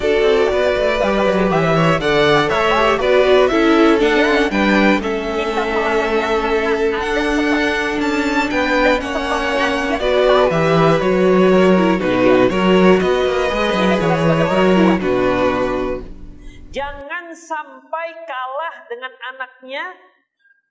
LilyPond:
<<
  \new Staff \with { instrumentName = "violin" } { \time 4/4 \tempo 4 = 120 d''2. e''4 | fis''4 e''4 d''4 e''4 | fis''4 g''4 e''2~ | e''2 fis''2 |
a''4 g''4 fis''2 | d''4 e''4 cis''2 | b'4 cis''4 dis''2 | cis''2 b'2 | }
  \new Staff \with { instrumentName = "violin" } { \time 4/4 a'4 b'2~ b'8 cis''8 | d''4 cis''4 b'4 a'4~ | a'4 b'4 a'2~ | a'1~ |
a'4 b'4 cis''2 | b'2. ais'4 | fis'4 ais'4 b'2~ | b'4 ais'4 fis'2 | }
  \new Staff \with { instrumentName = "viola" } { \time 4/4 fis'2 g'2 | a'4. g'8 fis'4 e'4 | d'8 cis'8 d'4 cis'2~ | cis'2 d'2~ |
d'2 cis'2 | fis'4 g'4 fis'4. e'8 | dis'4 fis'2 gis'4~ | gis'4 fis'8 e'8 d'2 | }
  \new Staff \with { instrumentName = "cello" } { \time 4/4 d'8 c'8 b8 a8 g8 fis8 e4 | d4 a4 b4 cis'4 | d'4 g4 a2~ | a2 d'2 |
cis'4 b4 ais2 | b4 e4 fis2 | b,4 fis4 b8 ais8 gis8 fis8 | e4 fis4 b,2 | }
>>